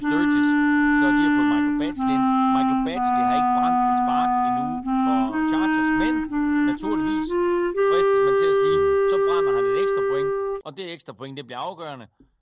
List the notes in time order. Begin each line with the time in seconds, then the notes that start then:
0.00 D4
1.95 C4
2.91 B3
4.83 C4
5.29 D#4
6.28 D4
6.79 D#4
7.26 F4
7.73 G4